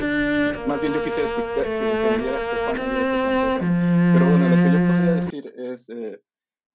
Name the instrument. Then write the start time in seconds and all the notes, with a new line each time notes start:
cello
0.00 D4
0.54 A#3
1.64 A3
2.19 A#3
2.77 C4
3.60 F3